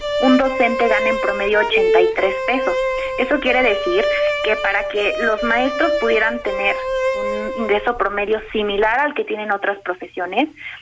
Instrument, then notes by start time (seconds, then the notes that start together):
violin
0.00 D5
0.43 C5
1.51 A#4
1.71 A4
2.16 C5
3.44 D5
4.94 D#5
5.37 D5
6.44 C5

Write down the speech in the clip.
un docente gana en promedio 83 pesos. Eso quiere decir que para que los maestros pudieran tener un ingreso promedio similar al que tienen otras profesiones,